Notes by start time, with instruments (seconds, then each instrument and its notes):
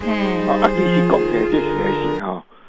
0.00 cello G#3, viola D#4, violin G#4 C5
0.37 cello G3
0.73 cello F3, viola F4
1.13 cello D#3
1.50 cello D3, violin A#4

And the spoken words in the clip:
嘿，哦，啊，其实讲起来，这实在是吼，